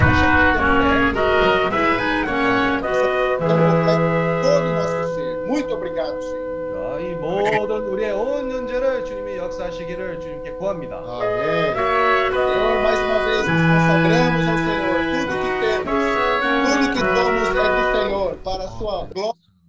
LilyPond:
<<
  \new Staff \with { instrumentName = "trumpet" } { \time 4/4 \tempo 4 = 106 b'4 cis''4 dis''4 e''8 gis''8 | fis''4 dis''4 e''2~ | e''4 fis''2.~ | fis''1~ |
fis''2.~ fis''8. dis''16~ | dis''8. e''4 dis''2 gis''16~ | gis''2. fis''4 | e''4 fis''4 e''4 dis''4 | }
  \new Staff \with { instrumentName = "oboe" } { \time 4/4 fis'4. gis'8 ais'4 b'4 | cis''4 b'2.~ | b'1~ | b'1~ |
b'1~ | b'8. cis''4 b'2~ b'16~ | b'1 | cis''2 b'8 ais'8 b'4 | }
  \new Staff \with { instrumentName = "clarinet" } { \time 4/4 dis'4 cis'4 fis'4 e'8 dis'8 | cis'4 fis'4 gis'2~ | gis'4 dis'2.~ | dis'1~ |
dis'2.~ dis'8. gis'16~ | gis'8. fis'2. e'16~ | e'2. fis'4 | gis'4 cis'4 fis'2 | }
  \new Staff \with { instrumentName = "double bass" } { \time 4/4 b4 ais4 gis8 fis8 gis4 | ais4 b4 e2~ | e4 b2.~ | b1~ |
b1~ | b8. ais4 b2 e16~ | e2 e'4 dis'4 | cis'8 b8 ais8 gis8 fis4 b4 | }
>>